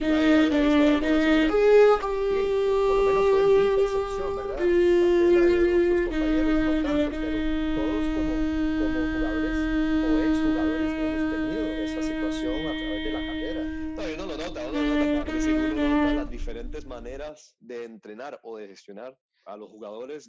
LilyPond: \new Staff \with { instrumentName = "viola" } { \time 4/4 \tempo 4 = 118 dis'4 d'4 dis'4 gis'4 | g'1~ | g'4 f'2. | dis'4. d'8 dis'2~ |
dis'1~ | dis'1~ | dis'1~ | dis'4 d'4 dis'4 d'4 | }